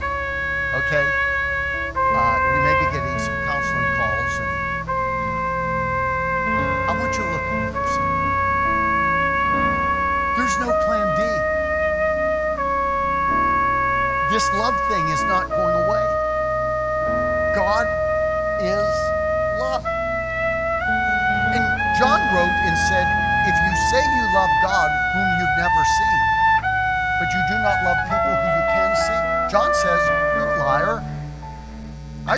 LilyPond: \new Staff \with { instrumentName = "trumpet" } { \time 4/4 \tempo 4 = 62 cis''2 c''4 cis''4~ | cis''4 c''2. | cis''2. dis''4~ | dis''4 cis''2. |
dis''1~ | dis''8 e''4 fis''4 gis''4.~ | gis''8 a''4 fis''4 a''4 fis''8~ | fis''4 e''4. d''4. | }